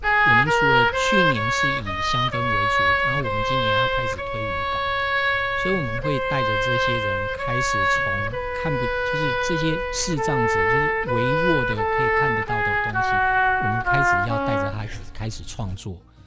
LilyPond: \new Staff \with { instrumentName = "oboe" } { \time 4/4 \tempo 4 = 130 gis'4 ais'4 c''4 cis''4 | dis''4 cis''2 c''4~ | c''4 cis''2.~ | cis''4 c''2. |
cis''2 b'2~ | b'2 a'2 | b'4. a'4. gis'4 | fis'2 f'4 cis'4 | }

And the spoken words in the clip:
我们除了去年是以香氛为主，然后我们今年要开始推五感，所以我们会带着这些人开始从看不，就是这些视障者，就是微弱的可以看得到的东西，我们开始要带着他开始开始创作，